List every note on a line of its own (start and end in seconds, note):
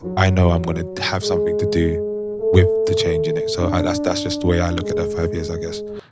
0.03 1.19 F#3
1.19 2.38 G#3
2.38 3.58 A3
3.60 4.79 D4
4.79 5.99 G#3